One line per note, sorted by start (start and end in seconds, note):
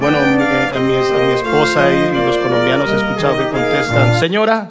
0.00 0.73 B3
0.00 0.73 D4
0.00 0.71 D5
0.00 0.37 G5
0.39 0.72 F5
0.72 1.10 C4
0.72 1.43 G4
0.72 2.50 C5
0.72 1.42 D#5
1.10 1.43 A#3
1.43 1.77 A3
1.43 2.84 F4
1.43 1.76 F5
1.76 2.12 F3
1.76 2.11 D#5
2.13 2.49 A#3
2.13 2.84 D5
2.49 2.83 G#3
2.49 3.16 A#4
2.83 3.18 G3
2.83 3.19 A#3
2.83 3.55 D#5
3.16 3.54 D#3
3.16 3.87 D#4
3.16 3.34 G#4
3.37 3.52 G4
3.52 3.89 A#3
3.52 3.87 G#4
3.52 4.22 F5
3.87 4.22 A#2
3.87 4.22 D4
3.87 4.22 F4